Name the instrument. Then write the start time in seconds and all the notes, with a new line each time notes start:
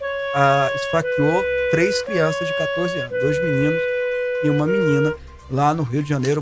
clarinet
0.00 C#5
1.02 B4
2.05 C#5
3.10 B4
4.64 A#4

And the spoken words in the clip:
ah, esfaqueou três crianças de 14 anos, dois meninos e uma menina lá no Rio de Janeiro.